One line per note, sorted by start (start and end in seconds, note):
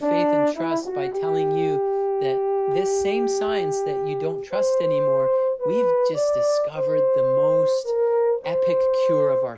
0.00 0.55 D4
0.55 0.83 E4
0.85 1.12 F#4
1.12 4.49 G4
4.50 5.59 C5
5.59 6.14 B4
6.14 6.70 D5
6.74 7.84 C5
7.84 8.40 A#4
8.42 9.50 C5